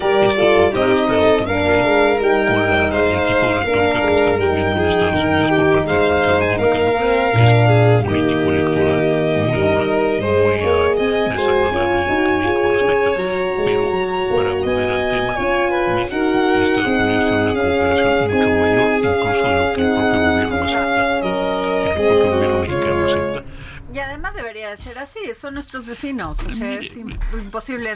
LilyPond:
<<
  \new Staff \with { instrumentName = "violin" } { \time 4/4 \tempo 4 = 82 d''4 dis''4 f''4 g''4 | f''2 g''2 | f''8. gis''16 f''2 dis''4~ | dis''2. gis''4~ |
gis''2 ais''2 | gis''2 fis''2 | f''4 gis''4 f''4 fis''4 | f''4 dis''2 cis''4 | }
  \new Staff \with { instrumentName = "violin" } { \time 4/4 ais'8 a'8 g'8 a'8 ais'2 | c''4 ais'4. gis'8 ais'8 g'8 | c''4 ais'4. gis'8 g'4~ | g'4 ais'4 c''8 cis''8 dis''8 c''8 |
cis''1 | dis''4 cis''8 b'8 ais'4 gis'4~ | gis'1~ | gis'4 ais'4 gis'8 fis'8 f'4 | }
  \new Staff \with { instrumentName = "horn" } { \time 4/4 g'8 f'8 dis'4 d'4 dis'4~ | dis'4 d'4 dis'2~ | dis'4. c'8 d'4 ais4~ | ais4 dis'4 gis'4. fis'8 |
f'8 fis'8 gis'4 fis'2~ | fis'4 f'4 fis'4 dis'4 | cis'4 dis'4 cis'4 dis'4 | cis'2 c'4 gis4 | }
  \new Staff \with { instrumentName = "tuba" } { \time 4/4 g4 c'4 ais8 gis8 g4 | gis4 ais8 gis8 g8 f8 dis4 | gis4 ais4 ais,4 dis4~ | dis4 g4 gis8 ais8 c'8 gis8 |
cis'8 dis'8 f'8 cis'8 fis8 gis8 fis8 ais8 | b4 cis'4 dis'4 c'4 | cis'4 c'4 cis'4 c'4 | cis'4 fis4 gis4 cis4 | }
>>